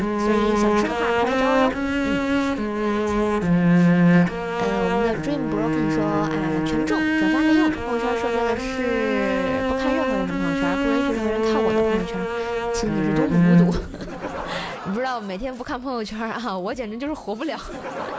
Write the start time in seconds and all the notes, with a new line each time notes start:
0.00 G#3
0.86 A#3
1.27 C4
1.73 C#4
2.57 G#3
3.41 F3
4.27 A#3
5.16 D#3
6.87 D#4
7.74 A#3
8.56 C4
10.29 C#4
11.15 A3
12.00 A#3
12.86 D#3
13.29 F3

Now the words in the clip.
所以想吃的话，快来找我哟。嗯。嗯，我们的 Dream Broken 说啊，全中转发没用，朋友圈设置的是不看任何人的朋友圈，不允许任何人看我的朋友圈。其实你是多么孤独，你不知道每天不看朋友圈啊，我简直就是活不了。